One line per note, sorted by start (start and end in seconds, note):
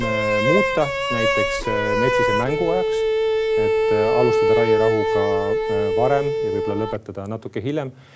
0.00 0.80 C5
0.80 1.61 C#5
1.63 2.45 B4
2.46 6.95 A4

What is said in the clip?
muuta näiteks metsise mänguajaks, et alustada raierahuga varem ja võib-olla lõpetada natuke hiljem